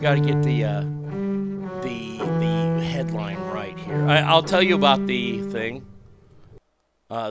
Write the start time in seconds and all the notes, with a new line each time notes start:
0.00 D3
1.10 G3
1.64 F#3
2.23 E3
3.33 F#3
3.89 D3
4.47 G3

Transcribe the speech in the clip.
got to get the uh, the the headline right here. I, I'll tell you about the thing, uh,